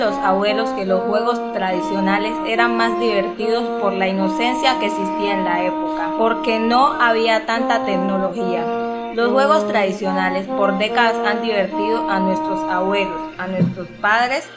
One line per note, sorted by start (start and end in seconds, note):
0.00 0.42 C#4
0.43 0.83 C4
0.83 1.66 A#3
1.67 2.50 D#4
2.50 3.34 F4
3.34 4.14 A#3
4.14 7.47 D#4
7.52 8.31 C4
8.31 9.15 A#3
9.16 9.99 G#3
9.99 10.41 C#4
10.44 10.83 C4
10.83 11.66 A#3
11.67 13.34 D#4